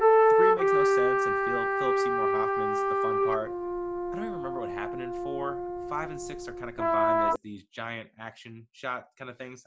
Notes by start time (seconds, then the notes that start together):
0.00 A4
0.58 G4
3.39 F4
6.78 E4